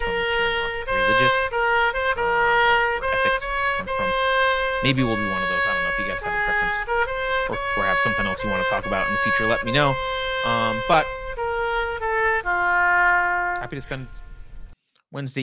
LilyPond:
\new Staff \with { instrumentName = "oboe" } { \time 4/4 \tempo 4 = 140 ais'2 c''4. ais'8~ | ais'8 c''8 ais'2 c''4 | cis''4 c''2~ c''8 cis''8~ | cis''2~ cis''8 gis'4. |
ais'8 c''4 cis''2 c''8~ | c''8 cis''2 c''4.~ | c''2~ c''8 ais'4. | a'4 f'2. | }